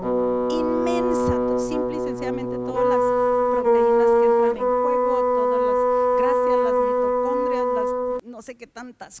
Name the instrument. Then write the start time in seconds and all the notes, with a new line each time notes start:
bassoon
0.00 B2
2.73 B3
3.63 A#3
4.57 B3